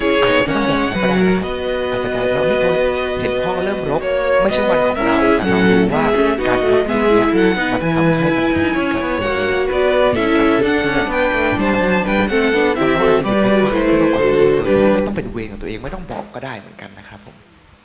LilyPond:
<<
  \new Staff \with { instrumentName = "violin" } { \time 4/4 \tempo 4 = 127 cis''4 fis''2 dis''4~ | dis''1~ | dis''8 cis''4 dis''4 e''4 fis''8~ | fis''8 e''4 dis''4 e''4 fis''8~ |
fis''8 gis''2. fis''8~ | fis''8 d''4 e''4 fis''4 g''8~ | g''8 a''4 g''8 fis''4 e''4 | d''4 c''2 b'4 | }
  \new Staff \with { instrumentName = "violin" } { \time 4/4 gis'4 cis''4 b'8 ais'8 b'4~ | b'1~ | b'8 cis''4 b'4 ais'8 gis'8 a'8~ | a'8 gis'4 fis'4 gis'4 a'8 |
b'2~ b'8 cis''4.~ | cis''8 b'4 a'2 b'8~ | b'8 c''4 b'8 a'4 g'8 a'8 | b'2 a'4 g'4 | }
  \new Staff \with { instrumentName = "viola" } { \time 4/4 e'8 dis'8 cis'4 fis'2~ | fis'1~ | fis'2~ fis'8 e'4 cis'8~ | cis'8 b8 cis'8 dis'8 fis'8 b8 e'4 |
dis'8 e'2. fis'8~ | fis'4. e'4 d'4.~ | d'2 c'8 d'8 e'8 fis'8 | g'8 fis'8 e'4 fis'4 d'4 | }
  \new Staff \with { instrumentName = "cello" } { \time 4/4 cis'8 b8 ais8 gis8 fis4 b4~ | b1~ | b8 ais4 b4 cis'4 fis8~ | fis8 gis8 a8 b8 a8 gis4 fis8 |
b8 e4 e'8 dis'8 cis'8 b8 ais8~ | ais8 b4 cis'4 d'8 cis'8 b8 | a8 g8 fis8 g8 a8 b8 c'4 | g4 a4 d4 g4 | }
>>